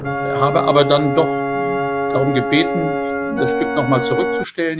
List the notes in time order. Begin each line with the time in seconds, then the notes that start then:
0.00 C#3 C#4 G#4 F5
2.26 C#4
3.34 A#3 A#4 F#5